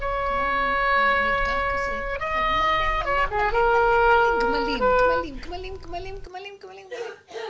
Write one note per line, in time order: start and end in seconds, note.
0.00 2.19 C#5
2.19 3.05 D#5
3.05 3.27 C#5
3.30 3.52 G#4
3.52 4.79 A#4
4.79 5.23 B4